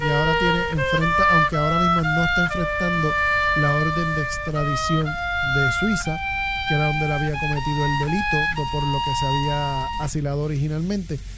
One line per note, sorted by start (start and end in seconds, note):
0.00 0.76 A#4
0.77 1.00 C5
1.00 1.50 D5
1.52 2.02 E5
2.02 2.49 F5
2.49 4.51 D5
4.54 5.04 D#5
5.04 6.04 F5
6.04 7.30 G5
7.33 7.55 G#5
7.55 8.06 A#5
8.07 8.55 G#5
8.55 10.06 A#5